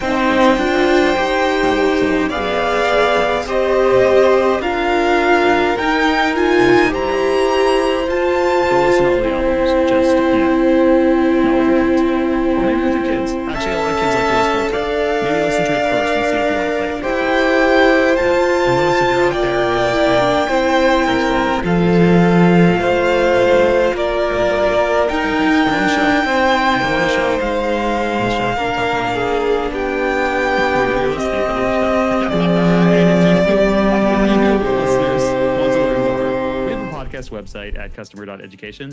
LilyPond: <<
  \new Staff \with { instrumentName = "violin" } { \time 4/4 \tempo 4 = 52 g''2 f''4 dis''4 | f''4 g''8 gis''8 ais''4 a''4 | g''2.~ g''8. a''16~ | a''8. f''2 g''4 a''16~ |
a''8. g''2 f''4~ f''16~ | f''8. d''4 g''2 f''16~ | f''4.~ f''16 g''4~ g''16 dis''4 | d''2 c''2 | }
  \new Staff \with { instrumentName = "violin" } { \time 4/4 c''2 d''4 c''4 | ais'2 c''2~ | c''2.~ c''8. e''16~ | e''8. d''2 c''4~ c''16~ |
c''8. d''4 c''8 ais'8 a'4 c''16~ | c''8. ais'2 c''4~ c''16~ | c''8. ais'8 gis'8 g'2~ g'16 | gis'4 g'2. | }
  \new Staff \with { instrumentName = "viola" } { \time 4/4 dis'8 f'8 g'4 gis'4 g'4 | f'4 dis'8 f'8 g'4 f'4 | e'2.~ e'8. a'16~ | a'4.~ a'16 ais'4 g'4 f'16~ |
f'4~ f'16 e'16 d'16 e'4 f'4~ f'16~ | f'4.~ f'16 dis'2~ dis'16~ | dis'8. d'2~ d'16 c'4~ | c'4. b8 dis'2 | }
  \new Staff \with { instrumentName = "cello" } { \time 4/4 c'8 d'8 dis'4 b4 c'4 | d'4 dis'4 e'4 f'4 | c'2.~ c'8. cis'16~ | cis'8. d'2 e'4 f'16~ |
f'8. ais4 c'4 f4 a16~ | a8. ais4 dis'8 d'8 c'8 ais8 gis16~ | gis8. ais4 b4~ b16 c'4 | f4 g4 c2 | }
>>